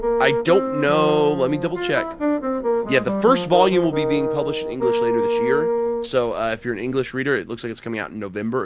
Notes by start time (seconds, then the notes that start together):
0.00 A#3
0.45 C4
0.87 F3
1.74 F4
1.92 E4
2.19 D4
2.41 C4
2.62 A#3
2.84 G#3
3.05 G3
3.25 F3
3.50 D#3
3.70 F3
3.90 D#3
4.79 A#3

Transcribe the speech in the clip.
I don't know. Let me double check. Yeah, the first volume will be being published in English later this year. So uh, if you're an English reader, it looks like it's coming out in November